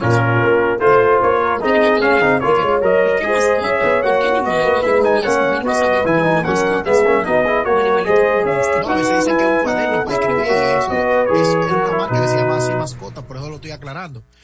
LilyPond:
<<
  \new Staff \with { instrumentName = "trumpet" } { \time 4/4 \tempo 4 = 149 ais'2 c''4 cis''4 | dis''4 f''4 cis''4 dis''4~ | dis''4 e''4 fis''4 dis''4 | e''8 gis''8 fis''4 dis''4 gis''4 |
fis''4 e''4 dis''4 cis''4 | dis''4 e''4 fis''4 gis''4 | fis''4 e''2 dis''4 | cis''2 b'2 | }
  \new Staff \with { instrumentName = "horn" } { \time 4/4 f'2 c''4. ais'8 | gis'2 ais'8 cis''4. | c''4 cis''2 b'4~ | b'4 cis''4 b'2 |
ais'4 gis'4 fis'8 gis'8 ais'4 | c''4 cis''4 b'2~ | b'8 a'8 gis'4 cis''4 b'4~ | b'4 ais'4 fis'2 | }
  \new Staff \with { instrumentName = "trombone" } { \time 4/4 cis'2 f'2 | dis'4 cis'8 dis'8 f'4 ais'4 | gis'2 fis'2 | e'8 dis'8 cis'4 fis'4 e'8 dis'8 |
cis'4 b8 cis'8 dis'8 e'8 fis'4 | gis'2 fis'4 e'4 | dis'4 e'4 fis'2 | gis'4 fis'8 e'8 dis'2 | }
  \new Staff \with { instrumentName = "tuba" } { \time 4/4 ais,4 ais4 a4 ais4 | c'4 cis'8 c'8 ais8 gis8 fis4 | gis4 cis'8 b8 ais4 b8 ais8 | gis4 ais4 b4 e4 |
fis4 gis8 ais8 b4 ais4 | gis4 cis'4 dis'4 e'4 | b4 cis'8 b8 ais4 b4 | e4 fis4 b,2 | }
>>